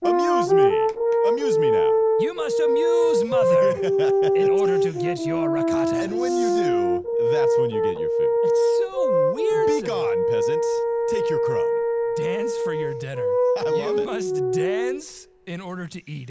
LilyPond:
\new Staff \with { instrumentName = "horn" } { \time 4/4 \tempo 4 = 128 f'4 g'8 a'8 ais'4 a'4~ | a'4 ais'2 c''4 | g'2~ g'8 f'8 e'4~ | e'4 f'2 ais'4~ |
ais'8 a'8 ais'2 c''4 | a'4 ais'2.~ | ais'1 | b'4 ais'8 gis'8 fis'2 | }